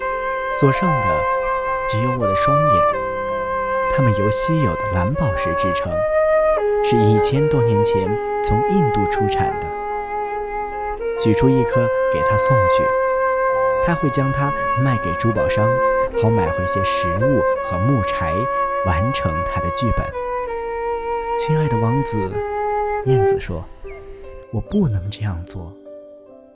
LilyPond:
\new Staff \with { instrumentName = "flute" } { \time 4/4 \tempo 4 = 82 c''2. d''4 | c''2. cis''4 | dis''4 gis'4 ais'4 gis'4~ | gis'8 g'8 gis'2 ais'4 |
c''2. cis''4~ | cis''4 c''4 ais'8 cis''4 c''8 | cis''2.~ cis''8 b'8 | ais'2~ ais'8 gis'4 g'8 | }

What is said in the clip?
所剩的只有我的双眼，它们由稀有的蓝宝石制成，是一千多年前从印度出产的。取出一颗给他送去，他会将它卖给珠宝商，好买回些食物和木柴，完成他的剧本。亲爱的王子，燕子说：“我不能这样做。”